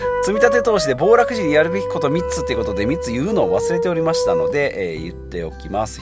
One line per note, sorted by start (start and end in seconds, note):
0.00 0.32 B4
0.32 0.64 C#5
0.65 0.98 D#5
0.99 1.30 C#5
1.30 3.26 B4
3.28 3.91 A#4
3.91 4.56 B4